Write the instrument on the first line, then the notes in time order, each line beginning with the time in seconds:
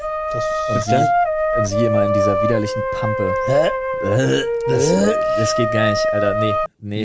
flute
0.00 D#5
0.86 F5
1.25 D#5
1.70 D5
2.52 C5
4.19 A#4
5.02 D#5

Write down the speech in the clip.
Das, Und Ist sie, das- sie immer in dieser widerlichen Pampe. Das, das geht gar nicht, Alter. Nee, nee.